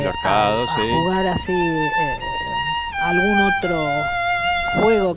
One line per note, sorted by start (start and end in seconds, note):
0.00 1.45 A#5
1.46 2.18 A5
2.20 2.92 A#5
2.92 3.62 G5
3.62 5.06 F5